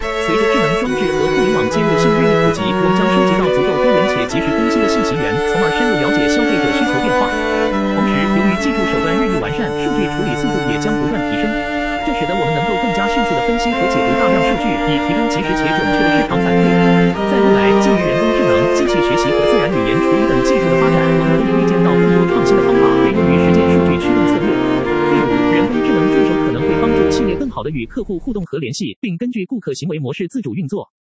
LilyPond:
<<
  \new Staff \with { instrumentName = "violin" } { \time 4/4 \tempo 4 = 70 e''4 fis''4 e''4 cis''4 | d''4 e''4 fis''2~ | fis''4 e''2 fis''4~ | fis''4 f''2.~ |
f''2 g''4 f''4 | dis''2 d''4 c''4~ | c''4 gis'4 g'4 f'4~ | f'4 ais'4 g'4 dis'4 | }
  \new Staff \with { instrumentName = "violin" } { \time 4/4 cis''4 b'2 ais'4 | b'4 a'2. | b'2 a'2~ | a'2 ais'2 |
c''4 ais'2 a'4 | ais'4 c''4 ais'8 gis'8 g'4~ | g'4. f'4 e'8 c'4 | d'8 dis'8 f'8 d'8 dis'4 ais4 | }
  \new Staff \with { instrumentName = "viola" } { \time 4/4 a'4 fis'4 gis'4 fis'4~ | fis'4 e'4 d'2~ | d'2 cis'4 d'4~ | d'1 |
c'4 d'4 dis'8 d'8 c'4 | g'4 f'2 e'4 | c'2 ais4 a4 | ais2. g4 | }
  \new Staff \with { instrumentName = "cello" } { \time 4/4 a4 dis4 e4 fis4 | b4 cis'4 d'4. cis'8 | b8 a8 g4 a4 d4~ | d4 d'4 ais2 |
a4 ais4 dis4 f4 | g4 a4 ais4 c'4 | e4 f4 c4 f,4 | ais,8 c8 d8 ais,8 dis4 dis,4 | }
>>